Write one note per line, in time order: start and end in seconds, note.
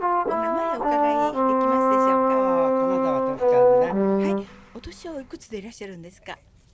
0.00 0.26 F4
0.27 0.79 E4
0.82 1.33 D4
1.33 3.37 C4
3.37 3.89 B3
3.91 4.43 G3